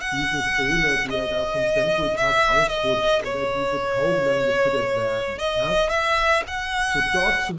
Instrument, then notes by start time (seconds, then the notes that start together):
violin
0.00 F#5
1.10 D#5
2.17 E5
2.68 D#5
3.24 C#5
5.38 D#5
5.89 E5
6.47 F#5